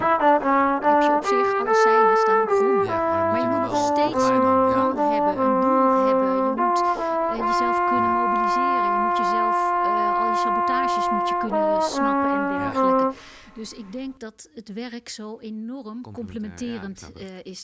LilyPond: \new Staff \with { instrumentName = "trombone" } { \time 4/4 \tempo 4 = 146 e'8 d'8 cis'4 d'4 g'4 | a'2 g'4 e'4~ | e'4 d'4 c'2 | d'4 c'2. |
f'4 e'4 f'2~ | f'1~ | f'1 | dis'4 cis'2 c'4 | }